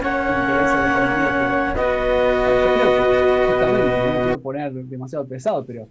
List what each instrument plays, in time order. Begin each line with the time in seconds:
0.00 cello A#3 C#4, flute C#5, clarinet F#5
1.74 cello B3 F#4, flute B4, clarinet D#5
3.52 cello B2